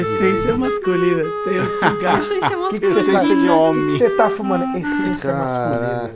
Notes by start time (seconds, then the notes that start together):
0.00 A4
0.61 G#4
0.81 F#4
1.20 G#4
2.80 F#4
3.19 E4
3.60 F#4
4.01 G4
4.39 C4
4.79 D4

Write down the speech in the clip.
Essência de- masculina. Tem o cigarro. Essência Que que você Essência tá- de que homem. que você tá fumando? Essência masculina.